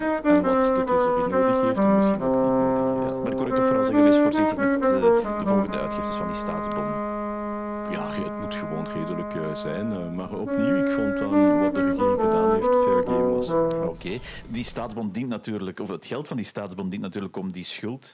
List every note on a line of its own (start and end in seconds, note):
0.00 0.21 D#4
0.24 0.42 D4
0.42 0.86 C4
0.86 1.29 B3
1.31 1.74 C4
1.75 2.17 G3
2.17 3.48 C3
3.49 3.91 C4
3.91 4.32 D4
4.32 4.54 D#4
4.56 4.78 C#4
4.80 5.00 C4
5.00 5.22 A#3
5.23 5.44 G#3
5.44 5.66 G3
5.66 10.43 G#3
10.43 11.29 C#4
11.29 11.72 D4
11.72 11.94 C#4
11.97 12.16 B3
12.16 12.59 A3
12.59 13.03 B3
13.04 13.46 B2
13.46 13.90 E3